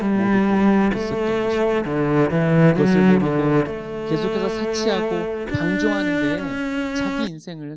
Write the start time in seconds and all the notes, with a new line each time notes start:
0.00 G3
0.93 A3
1.85 D3
2.30 E3
2.76 F#3
3.20 D3
3.65 A3
5.49 D4
6.38 C#4